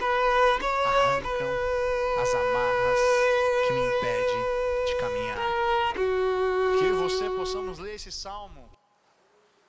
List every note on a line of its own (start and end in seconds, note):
0.00 0.59 B4
0.61 1.20 C#5
1.23 5.35 B4
5.35 5.95 A#4
5.96 7.74 F#4